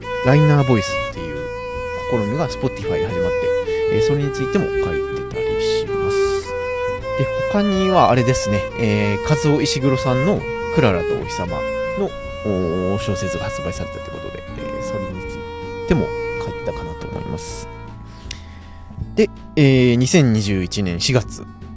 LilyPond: \new Staff \with { instrumentName = "violin" } { \time 4/4 \tempo 4 = 107 b'4 cis''4 b'2~ | b'4 a'8 b'4 a'4 g'8~ | g'4. a'4 g'4 b'8~ | b'8 c''4 d''4 c''4 ais'8~ |
ais'4. c''4 ais'4 gis'8 | ais'8 c''4 cis''2~ cis''8~ | cis''2 c''4 ais'4~ | ais'1 | }